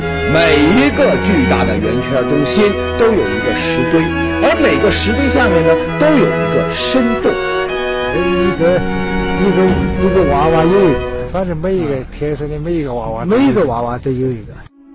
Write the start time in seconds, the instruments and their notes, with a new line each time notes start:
0.00 viola C#4, cello C#4, violin G#4 F5
0.45 cello C#3
0.89 cello F#3, violin A#4 F#5
1.79 cello B2, viola B3, violin F#4 D#5
2.71 cello B3
3.16 cello D#4, viola F#4, violin B4 F#5
3.39 cello B3, viola D#4
3.59 cello E4, viola E4, violin G#5
3.82 cello D#4
4.07 cello C#4, violin C#5
4.31 cello B3
4.51 cello A3, violin F#5
4.94 cello B3, viola D#4, violin B4
5.41 violin B4
5.86 cello E3, viola G#4, violin E5
6.75 cello B3, viola F#4, violin D#5
6.98 violin E5
7.23 cello A#3, violin C#5 F#5
7.67 cello B3, violin D#5 G#5
8.12 cello C#4, viola F4, violin C#5
8.38 violin F#5
8.55 cello F#3, viola C#4, violin A#4
9.93 viola F#4, violin C#5
10.37 cello B3, violin B4 D#5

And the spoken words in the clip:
每一个巨大的圆圈中心都有一个石堆，而每个石堆下面呢，都有一个深洞。呃，一个一个一个娃娃有一个，反正每一个天生的每一个娃娃，每一个娃娃都有一个。